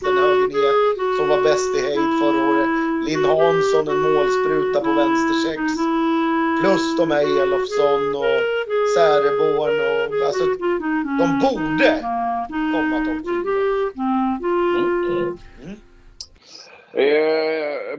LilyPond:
\new Staff \with { instrumentName = "clarinet" } { \time 4/4 \tempo 4 = 125 fis'4 gis'4 fis'2 | e'2~ e'8 fis'8 g'4 | fis'2 e'4. dis'8 | e'2. fis'4 |
gis'4 ais'4 gis'2 | ais'4 gis'8 fis'8 f'8 dis'8 cis'4 | dis'4 ais4 dis'4. f'8 | g'4 c'4 f'2 | }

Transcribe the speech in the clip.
den höger ner, som var bäst i hejd förra året. Linn Hansson, en målspruta på vänster sex. Plus de här Elofsson och Säreborn och alltså, de borde komma topp fyra. Eh,